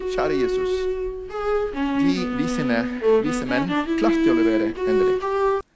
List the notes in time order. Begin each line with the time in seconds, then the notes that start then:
0.00 F#4
1.29 G#4
1.73 C#4
2.15 B3
3.01 A3
3.24 B3
3.47 C#4
3.68 D4
3.86 E4
4.76 F#4
5.21 G4